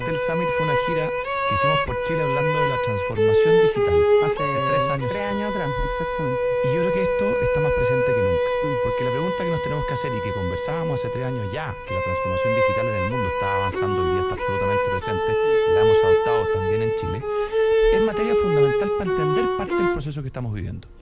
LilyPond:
\new Staff \with { instrumentName = "violin" } { \time 4/4 \tempo 4 = 96 b'2 cis''4 b'4~ | b'4 a'4 gis'4 cis''4 | b'1~ | b'1~ |
b'2. c''4~ | c''4 b'4 fis'4 b'4 | a'2.~ a'8 gis'8 | a'4 gis'4. fis'4 f'8 | }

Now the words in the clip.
Entel Summit fue una gira que hicimos por Chile hablando de la transformación digital. Hace, tres años Tres atrás. años atrás, exactamente. Y yo creo que esto está más presente que nunca. Mm. Porque la pregunta que nos tenemos que hacer y que conversábamos hace tres años ya, que la transformación digital en el mundo está avanzando, hoy día está absolutamente presente, Mm. la hemos adoptado también en Chile, es materia fundamental para entender parte del proceso que estamos viviendo.